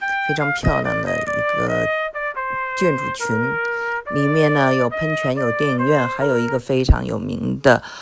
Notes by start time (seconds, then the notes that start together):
0.00 G5
0.39 F5
0.63 D#5
0.84 D5
1.06 D#5
1.26 D5
1.68 D#5
2.14 D5
2.35 C5
3.19 A#4
4.06 D5
4.90 D#5
5.36 D5
5.78 C5
6.19 A#4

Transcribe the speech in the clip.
非常漂亮的一个建筑群，里面呢有喷泉、有电影院，还有一个非常有名的